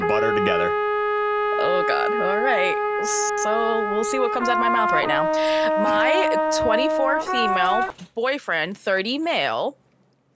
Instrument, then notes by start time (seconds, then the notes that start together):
trombone
0.00 G#4
4.40 F4
5.04 D#4
7.26 F#4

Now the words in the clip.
the butter together. oh god. All right. So we'll see what comes out of my mouth right now. My 24 female boyfriend, 30 male.